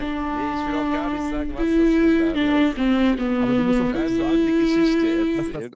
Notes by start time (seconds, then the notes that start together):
0.00 D4
1.58 E4
2.34 D4
2.77 C4
3.18 B3
3.94 E4